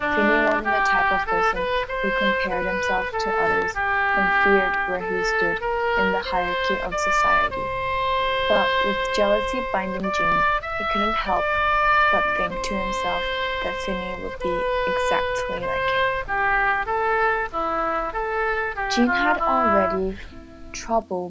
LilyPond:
\new Staff \with { instrumentName = "oboe" } { \time 4/4 \tempo 4 = 96 d'4 g'4 a'8 b'8 c''4 | b'4 a'4 g'2 | a'4 ais'4 c''4 d''4 | c''1 |
d''4 e''4 d''2 | c''2. b'4~ | b'4 c''4 g'4 a'4 | e'4 a'4 g'8 f'8 e'4 | }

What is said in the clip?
Finny wasn't the type of person who compared himself to others and feared where he stood in the hierarchy of society. But with jealousy binding Gene, he couldn't help but think to himself that Finny would be exactly like him. Gene had already trouble